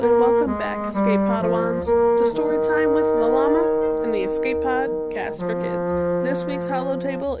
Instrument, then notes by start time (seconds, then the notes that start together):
bassoon
0.00 A#3
0.45 G#3
0.93 G3
1.39 F3
1.85 A#3
2.32 D#3
5.38 F3